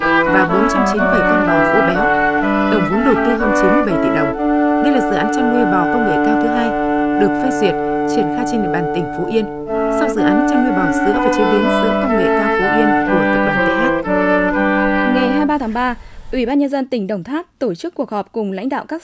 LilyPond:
<<
  \new Staff \with { instrumentName = "flute" } { \time 4/4 \tempo 4 = 124 b'4 cis''4 d''4 e''4 | fis''4 e''2 d''4 | e''4 fis''2.~ | fis''1~ |
fis''1 | e''4 fis''2. | e''2 fis''4 b'4 | c''4 d''4 b'2 | }
  \new Staff \with { instrumentName = "oboe" } { \time 4/4 g'8 fis'8 e'4 fis'4 g'4 | fis'4 b'4 a'8 g'8 fis'4 | a'1~ | a'1~ |
a'1~ | a'2. b'4~ | b'4 a'2 g'4~ | g'4 a'4 g'2 | }
  \new Staff \with { instrumentName = "clarinet" } { \time 4/4 e'8 d'8 cis'8 b8 a8 d'4 cis'8 | d'2 cis'4 d'4 | e'4 d'2.~ | d'1~ |
d'1 | cis'4 d'2.~ | d'4 cis'4 d'2 | e'4 d'2. | }
  \new Staff \with { instrumentName = "bassoon" } { \time 4/4 e4 a8 g8 fis4 e4 | d4 g4 a4 b4 | cis'4 d'2 d4~ | d1~ |
d1 | a4 d'4 cis'4 b8 a8 | g4 a4 d4 g4 | fis8 e8 fis4 g2 | }
>>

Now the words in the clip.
và 497 con bò vỗ béo. Tổng vốn đầu tư hơn 97 tỷ đồng. Đây là dự án chăn nuôi bò công nghệ cao thứ hai được phê duyệt triển khai trên địa bàn tỉnh Phú Yên sau dự án chăn nuôi bò sữa và chế biến sữa công nghệ cao Phú Yên của tập đoàn TH. Ngày 23 tháng 3, Ủy ban nhân dân tỉnh Đồng Tháp tổ chức cuộc họp cùng lãnh đạo các